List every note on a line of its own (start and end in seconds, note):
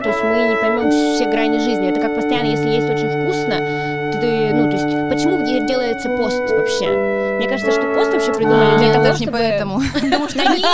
0.00 0.78 C#4
0.00 6.06 A4
0.00 0.78 E5
0.07 0.80 E4
0.80 7.62 D4
0.80 2.34 D4
0.80 6.83 F#5
2.34 4.48 D3
4.50 5.66 D4
5.66 6.05 C#4
6.05 6.44 B3
6.05 7.60 B4
6.47 6.84 A3
6.84 7.62 G3
6.84 8.40 E5
7.60 8.39 A3
7.60 8.40 C#4
7.60 9.16 A4
8.39 9.17 D3
8.39 9.18 A3
8.39 9.21 F#5